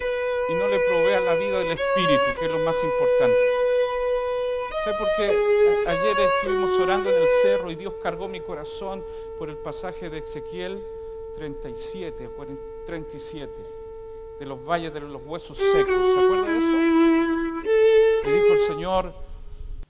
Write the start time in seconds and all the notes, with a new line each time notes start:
0.00 B4
1.76 C#5
2.36 B4
4.71 D#5
5.29 G#4
5.88 C#5
6.46 F#4
7.05 B4
7.64 A4
15.59 G4
15.88 F#4
16.46 E4
17.64 A4
18.24 G#4